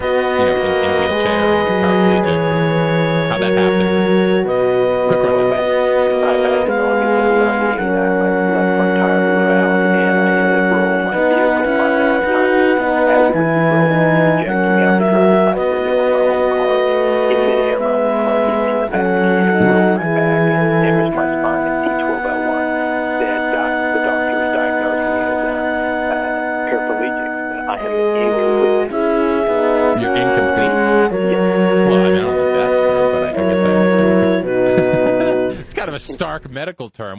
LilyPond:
<<
  \new Staff \with { instrumentName = "clarinet" } { \time 4/4 \tempo 4 = 54 dis''2 cis''2 | dis''2 f''4 fis''4~ | fis''1 | gis''4 fis''8 e''8 dis''2 |
e''4 fis''4 gis''4 fis''4~ | fis''1~ | fis''4 dis''4 e''4 fis''4 | cis''4 dis''4 cis''4 b'4 | }
  \new Staff \with { instrumentName = "horn" } { \time 4/4 b'2. ais'4 | b'4 fis'4 gis'4 ais'4~ | ais'2 b'2~ | b'4 ais'4 b'2~ |
b'4 a'4 gis'8 a'8 b'4~ | b'1~ | b'4. ais'8 gis'4 fis'8 gis'8 | ais'4 b'4 ais'4 fis'4 | }
  \new Staff \with { instrumentName = "horn" } { \time 4/4 fis'4 gis'2 fis'4~ | fis'4 b2 cis'4~ | cis'2 dis'8 e'8 fis'8 dis'8 | e'8 dis'8 cis'8 fis'2~ fis'8 |
b4 cis'8 dis'8 e'2 | dis'1~ | dis'4 gis'8 fis'8 e'8 dis'8 cis'4 | fis'2 e'16 dis'16 e'8 dis'4 | }
  \new Staff \with { instrumentName = "cello" } { \time 4/4 b8 ais8 gis8 fis8 e4 fis4 | b,4 b8 ais8 gis4 fis4~ | fis2 b8 cis'8 dis'8 b8 | e4 fis4 b4 a4 |
gis4 fis4 e4 b4~ | b1~ | b4 gis4 cis'8 b8 ais8 gis8 | fis4 b4 fis4 b,4 | }
>>